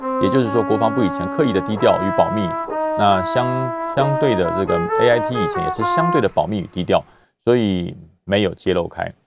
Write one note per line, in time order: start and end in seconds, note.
0.00 0.42 C4
0.42 1.75 C#4
1.79 2.68 E4
2.69 3.09 D#4
3.09 3.98 E4
3.99 4.42 D#4
4.42 4.65 E4
4.67 4.88 G#4
4.88 5.11 A4
5.11 5.33 D#4
5.33 5.54 G#4
5.54 5.76 F#4
5.80 6.24 F4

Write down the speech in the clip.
也就是说，国防部以前刻意的低调与保密，那相相对的这个 A I T 以前也是相对的保密与低调，所以没有揭露开。